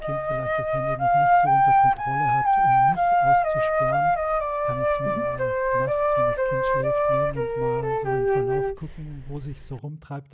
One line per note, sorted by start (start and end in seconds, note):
0.00 0.98 D#5
0.98 1.45 F5
1.45 1.94 G5
1.97 2.45 G#5
2.45 2.94 G5
2.95 3.44 F5
3.44 3.92 D#5
3.92 4.16 F5
4.16 4.40 D#5
4.40 5.37 D5
5.38 5.87 C5
5.87 6.35 D5
6.36 6.82 C5
6.82 7.31 D5
7.35 7.82 A#4
7.82 8.04 A4
8.04 8.77 G4